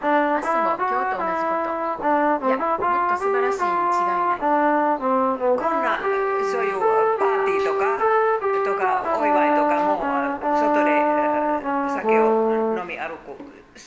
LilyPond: \new Staff \with { instrumentName = "trombone" } { \time 4/4 \tempo 4 = 150 d'4 e'4 fis'4 e'4~ | e'4 d'4 c'8 e'8 f'4 | g'4 f'2 d'4~ | d'8 c'4 b8 e'4 g'4~ |
g'4 a'4 g'2 | a'4 g'4 fis'8 e'8 d'4~ | d'4 cis'4 d'2~ | d'4 cis'4 a2 | }